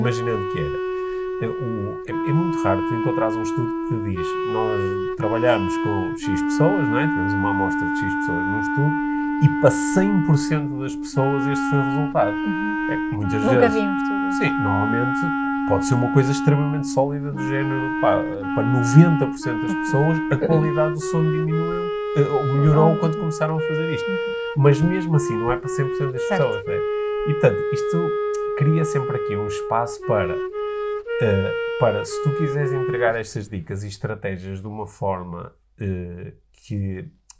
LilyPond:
\new Staff \with { instrumentName = "clarinet" } { \time 4/4 \tempo 4 = 58 fis'2 e'2 | fis'4 e'4 d'2~ | d'2~ d'8. cis'4 dis'16~ | dis'8. cis'2.~ cis'16~ |
cis'8. dis'4 cis'4 dis'4 f'16~ | f'16 fis'8 gis'2 ais'4 dis'16~ | dis'16 f'8 fis'8 ais'8 gis'2~ gis'16~ | gis'4 fis'8 gis'8 ais'4 gis'8 fis'8 | }